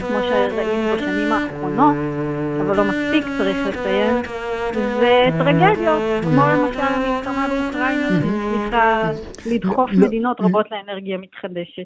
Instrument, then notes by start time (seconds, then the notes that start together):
cello
0.00 B3
0.50 A3
0.99 D4
1.49 D3
2.73 D4
3.22 C#4
3.74 B3
4.25 A#3
4.73 B3
5.25 E3
5.75 A3
6.23 B3
6.73 C4
7.24 C#4
7.72 D4
8.22 G#3
8.72 A3